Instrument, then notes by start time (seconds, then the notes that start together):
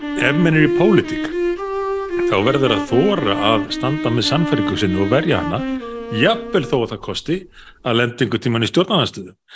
viola
0.00 D4
0.55 F4
1.04 D#4
1.31 F4
1.57 G4
2.09 F4
2.38 D#4
2.63 D4
2.87 C4
3.14 D4
3.69 D#4
4.23 D4
4.74 D#4
5.29 D4
5.55 C4
5.79 A#3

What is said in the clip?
ef menn er í pólitík þá verður að þóra að standa með sannfæringu sinni og verja hana jafnvel þó að það kosti að lenda einhver tíman í stjórnarnarstöðu